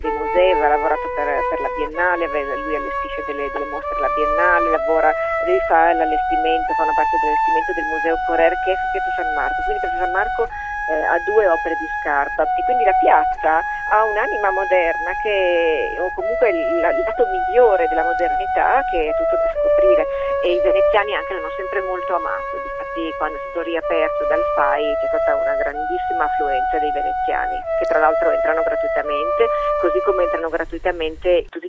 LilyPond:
\new Staff \with { instrumentName = "flute" } { \time 4/4 \tempo 4 = 63 a'4 b'4 cis''2 | d''4 e''4 fis''4 a''4 | gis''8 fis''2~ fis''8 gis''4~ | gis''4 fis''4 gis''2~ |
gis''4 e''4 fis''2 | e''8 d''8 cis''8 d''8 cis''2~ | cis''4 d''4 e''4 fis''4~ | fis''4 e''4. d''4. | }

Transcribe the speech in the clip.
dei musei, aveva lavorato per, per la Biennale, lui allestisce delle, delle, mostre alla Biennale, lavora, lui fa l'allestimento, fa una parte dell'allestimento del Museo Correr che è su Piazza San Marco. Quindi Piazza San Marco eh, ha due opere di Scarpa. E quindi la piazza ha un'anima moderna che, o comunque il, lato migliore della modernità che è tutto da scoprire. E i veneziani anche l'hanno sempre molto amato, difatti quando è stato riaperto dal FAI c'è stata una grandissima affluenza dei veneziani che tra l'altro entrano gratuitamente, così come entrano gratuitamente tutti